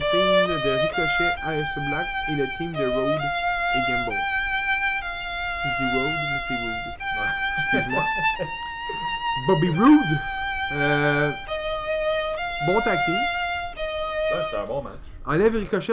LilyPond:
\new Staff \with { instrumentName = "violin" } { \time 4/4 \tempo 4 = 131 d''4 dis''4 f''4 g''4~ | g''2 dis''4 f''4~ | f''4 g''2 f''4~ | f''2.~ f''16 g''8.~ |
g''4~ g''16 a''4 ais''4.~ ais''16~ | ais''4~ ais''16 g''2~ g''8.~ | g''4 dis''2 f''4~ | f''2 dis''2 | }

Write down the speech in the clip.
team de, Ricochet, Aleister Black et le team de Road et Gamble. Je dis Road, mais c'est Road. Ouais. Excuse-moi. Bobby Roode. Euh, bon tag team. Ben, c'était un bon match. Enlève Ricochet